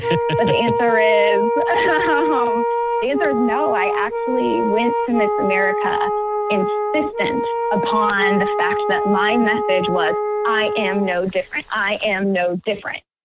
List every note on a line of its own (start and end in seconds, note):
0.00 3.05 A#4
3.08 4.08 G#4
4.08 5.08 A#4
5.08 7.11 G#4
7.11 8.13 A#4
8.14 11.19 G#4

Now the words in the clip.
but the answer is, um, the answer is no. I actually went to Miss America insistent upon the fact that my message was, I am no different. I am no different.